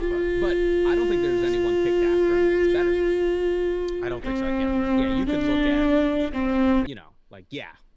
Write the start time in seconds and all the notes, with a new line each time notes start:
0.00 F4
4.23 C4
5.26 D4
6.33 C4